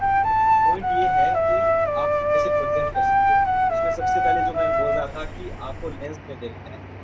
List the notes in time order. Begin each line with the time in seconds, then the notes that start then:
0.00 G5
0.23 A5
0.81 F#5
1.34 E5
1.85 D5
2.93 G5
3.45 F#5
3.69 E5
3.98 F#5
4.53 E5